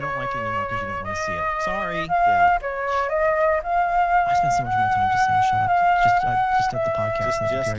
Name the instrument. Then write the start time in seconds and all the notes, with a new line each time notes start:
flute
0.00 C#5
1.03 D#5
2.08 F5
2.61 C#5
3.09 D#5
3.63 F5
4.64 F#5
5.67 F5
6.19 F#5
6.72 E5